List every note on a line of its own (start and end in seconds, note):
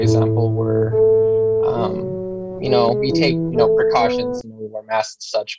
0.02 0.90 A2
0.90 1.76 A3
1.76 2.64 F#3
2.65 3.09 G#3
3.09 3.53 E3
3.54 3.97 A3
3.97 4.41 B3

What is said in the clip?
example, were, um, you know, we take you know precautions, know, we wear masks and such.